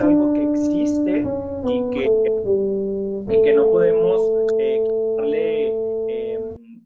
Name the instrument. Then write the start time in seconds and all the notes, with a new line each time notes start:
tuba
0.00 D4
1.24 C#4
1.63 B3
2.03 A3
2.44 G3
3.27 A3